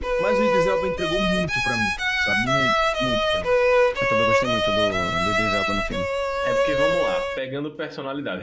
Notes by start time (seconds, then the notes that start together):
0.02 B4
0.97 D#5
1.48 G#5
1.98 F#5
2.46 E5
2.94 D#5
3.44 B4
3.95 C#5
4.44 D#5
4.91 E5
5.91 C#5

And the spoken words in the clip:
Mas o Idris Elba entregou muito pra mim, sabe? Muito, muito pra mim. Eu também gostei muito do, do Idris Elba no filme. É porque, vamos lá, pegando personalidade.